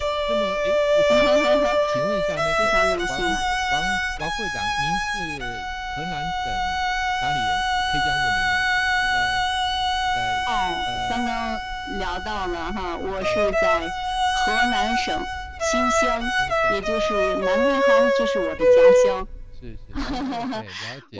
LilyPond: \new Staff \with { instrumentName = "violin" } { \time 4/4 \tempo 4 = 100 d''1 | e''4 fis''2 gis''4~ | gis''4 fis''2.~ | fis''1~ |
fis''1~ | fis''2 dis''8 e''8 fis''4~ | fis''2 e''4 fis''8 e''8 | dis''4 cis''2 b'4 | }